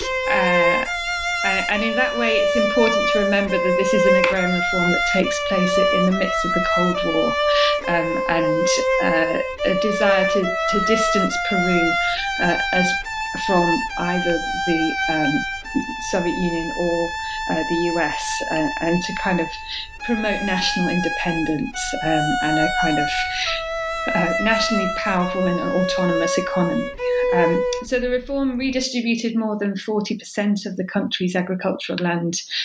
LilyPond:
\new Staff \with { instrumentName = "violin" } { \time 4/4 \tempo 4 = 69 c''4 f''4 d''2 | c''4 f''4 d''4 e''4 | d''4 c''2 d''4 | e''4 f''4 g''4 a''4 |
g''2 a''2~ | a''2. gis''4~ | gis''4 fis''2 e''4~ | e''4 cis''2 b'4 | }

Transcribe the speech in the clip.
Uh, and in that way, it's important to remember that this is an agrarian reform that takes place in the midst of the Cold War. Um, and uh, a desire to, to distance Peru uh, as from either the um, Soviet Union or uh, the US, uh, and to kind of promote national independence um, and a kind of uh, nationally powerful and autonomous economy. Um, so the reform redistributed more than 40% of the country's agricultural land